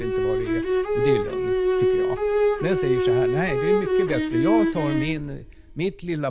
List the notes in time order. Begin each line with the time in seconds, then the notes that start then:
0.00 F#4
0.46 E4
0.63 F#4
0.84 G#4
1.30 F#4
2.16 G#4
2.59 F#4
3.46 G#4
3.85 F#4
4.09 D#4
4.31 E4
4.74 D#4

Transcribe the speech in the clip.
inte vad det är. Och det är lögn, tycker jag. Den säger så här, nej, det är mycket bättre. Jag tar min, mitt lilla